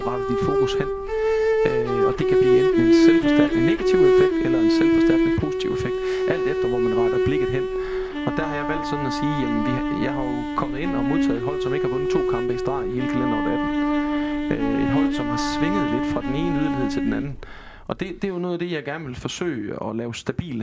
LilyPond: \new Staff \with { instrumentName = "viola" } { \time 4/4 \tempo 4 = 111 g'2 a'4. g'8 | fis'4 e'4 d'8 e'8 fis'4 | e'2 fis'2~ | fis'2. d'4~ |
d'1 | cis'4 fis'2. | d'2. cis'4 | d'2 cis'2 | }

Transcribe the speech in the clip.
retter dit fokus hen. Øh, og det kan blive enten en selvforstærkende negativ effekt, eller en selvforstærkende positiv effekt, alt efter hvor man retter blikket hen. Og der har jeg valgt sådan at sige, jamen vi, jeg har jo kommet ind og modtaget hold, som ikke har vundet to kampe i streg i hele kalenderåret 18. Øh, et hold, som har svinget lidt fra den ene yderlighed til den anden. Og det, det er jo noget af det, jeg gerne vil forsøge at lave stabil